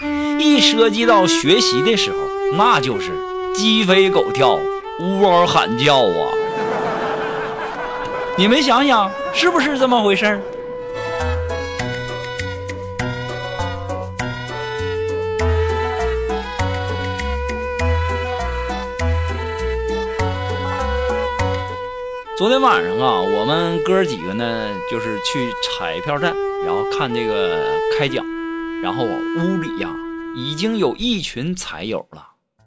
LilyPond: \new Staff \with { instrumentName = "violin" } { \time 4/4 \tempo 4 = 62 d'4 e'8 fis'8 g'4 fis'4 | g'4 a'2. | b'4 cis''4 b'2~ | b'2. a'4~ |
a'4 b'2. | a'4 b'2 a'4~ | a'4 b'2 g'4 | a'4 e'2. | }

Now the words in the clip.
一涉及到学习的时候，那就是鸡飞狗跳、呜嗷喊叫啊。你们想想，是不是这么回事儿？昨天晚上啊，我们哥几个呢，就是去彩票站，然后看这个开奖，然后屋里呀已经有一群彩友了。